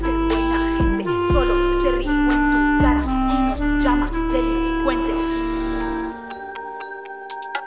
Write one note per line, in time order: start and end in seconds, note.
0.00 1.02 E4
1.04 2.04 F4
2.04 3.04 D4
3.04 3.55 C4
3.57 4.08 D4
4.10 6.12 E4